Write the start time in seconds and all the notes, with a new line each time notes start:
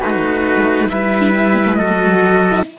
0.00 A3 D#4 F#4 B4
0.89 G3 E4 B4 E5
1.74 F#3 F#4 A4 D#5